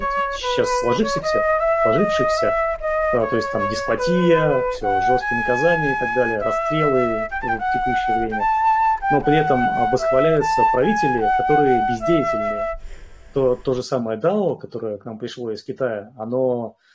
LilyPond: \new Staff \with { instrumentName = "flute" } { \time 4/4 \tempo 4 = 150 cis''4 b'4. cis''8 dis''4 | e''4 dis''4 e''4 dis''4 | cis''2 b'2 | fis''4 gis''2. |
e''2~ e''16 g''16 a''16 g''16 fis''4~ | fis''8. g''16 a''4. g''8 fis''4~ | fis''4 e''4 a''4 gis''4 | fis''2 e''2 | }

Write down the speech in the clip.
сейчас сложившихся, сложившихся то есть там деспотия, все, жесткие наказания и так далее, расстрелы в текущее время. Но при этом а, восхваляются правители, которые бездеятельные. То, то же самое ДАО, которое к нам пришло из Китая, оно